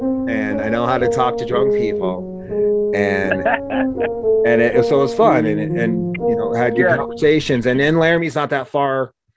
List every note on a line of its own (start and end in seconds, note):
0.00 0.49 C4
0.50 0.99 C#4
1.00 1.49 A#3
1.50 1.99 G#3
1.99 2.48 F#3
2.49 3.22 G#3
3.23 3.70 C#4
3.70 3.95 C4
3.97 4.22 A#3
4.22 4.71 A3
4.72 5.20 A#3
5.20 5.68 D#3
5.68 6.18 F3
6.20 7.18 A#3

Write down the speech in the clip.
and I know how to talk to drunk people. And and it so it was fun and and you know had good Yeah. conversations. And then Laramie's not that far